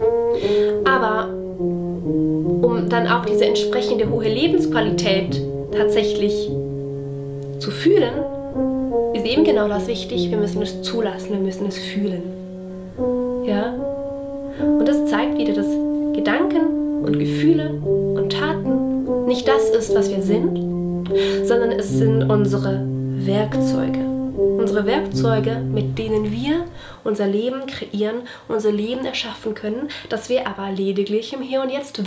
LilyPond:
\new Staff \with { instrumentName = "tuba" } { \time 4/4 \tempo 4 = 74 ais8 gis8 fis4 f8 dis8 f4 | gis4 cis8 dis8 f8 cis8 gis4 | cis2 cis'8 c'8 ais8 gis8 | fis8 f8 fis2. |
b4 cis'4 d'2~ | d'4 d4 g4 c'8 b8 | a8 g8 f4 g4 c4~ | c4 c'4 g4 c4 | }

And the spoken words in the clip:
Aber um dann auch diese entsprechende hohe Lebensqualität tatsächlich zu fühlen, ist eben genau das wichtig. Wir müssen es zulassen, wir müssen es fühlen. Ja? Und das zeigt wieder, dass Gedanken und Gefühle und Taten nicht das ist, was wir sind, sondern es sind unsere Werkzeuge unsere Werkzeuge, mit denen wir unser Leben kreieren, unser Leben erschaffen können, das wir aber lediglich im Hier und Jetzt